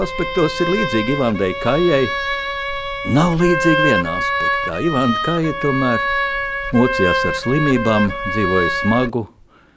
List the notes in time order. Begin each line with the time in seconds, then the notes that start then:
0.00 C5
1.33 C#5
3.38 C5
4.04 C#5
4.73 D#5
5.43 C#5
6.73 C5
7.41 C#5
7.74 C5
8.08 C#5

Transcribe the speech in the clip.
aspektos ir līdzīga Ivandai Kājai, nav līdzīgi vienā aspektā. Ivanda Kāja tomēr mocījās ar slimībām, dzīvoja smagu